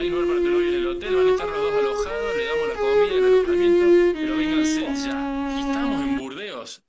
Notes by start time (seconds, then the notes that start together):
0.00 F4
1.04 F#4
1.38 G#4
2.09 A#4
2.75 G#4
3.09 F#4
3.45 F4
4.14 D#4
4.84 C#4